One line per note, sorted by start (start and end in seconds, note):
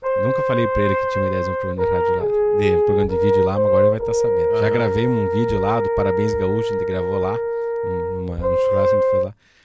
0.02 1.77 C5
1.77 2.20 A#4
2.20 3.08 G#4
3.09 3.53 A#4
3.53 3.97 C5
3.99 8.40 A#4
8.40 9.28 C5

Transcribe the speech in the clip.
Nunca falei pra ele que tinha uma ideia de um programa de rádio lá, de um programa de vídeo lá, mas agora ele vai estar tá sabendo. Uhum. Já gravei um vídeo lá do Parabéns Gaúcho, a gente gravou lá, numa, no churrasco a gente fez lá.